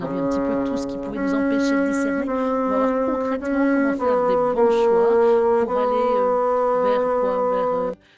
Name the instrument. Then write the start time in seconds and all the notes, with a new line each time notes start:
bassoon
0.00 C#3
1.14 C#4
2.26 C4
3.40 C#4
3.98 B3
4.55 A#3
5.67 B3